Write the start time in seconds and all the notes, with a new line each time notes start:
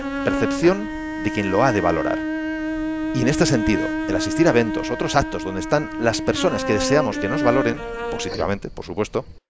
0.00 C#4
0.68 D#4
6.35 C#4
6.48 C4
7.13 D4
7.75 A#3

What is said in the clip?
percepción de quien lo ha de valorar. Y en este sentido, el asistir a eventos, otros actos donde están las personas que deseamos que nos valoren, positivamente, por supuesto,